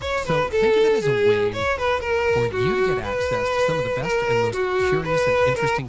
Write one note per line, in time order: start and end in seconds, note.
0.01 0.25 C#5
0.25 0.50 B4
0.51 1.01 A4
1.01 1.52 G#4
1.53 1.77 C#5
1.77 2.00 B4
2.00 2.50 A#4
2.51 3.02 F#4
3.03 4.02 B4
4.02 4.52 A#4
4.52 5.03 F#4
5.04 5.55 B4
5.55 5.79 A#4